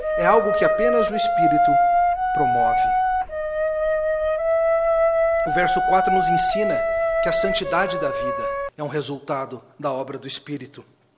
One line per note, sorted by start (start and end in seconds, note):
0.00 1.09 D#5
1.11 2.14 F5
2.14 3.23 F#5
3.28 4.37 D#5
4.37 5.46 E5
5.46 6.51 F#5
6.51 7.60 E5
7.63 8.69 C#5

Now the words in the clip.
é algo que apenas o Espírito promove. O verso 4 nos ensina que a santidade da vida é um resultado da obra do Espírito.